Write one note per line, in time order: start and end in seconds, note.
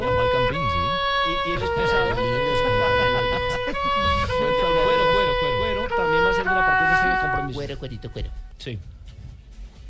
0.00 0.52 B4
0.52 1.59 C#5
1.60 2.14 A#4
2.16 3.73 B4
3.73 4.26 C#5
4.28 5.89 B4
5.90 6.43 A#4
6.44 7.51 F#4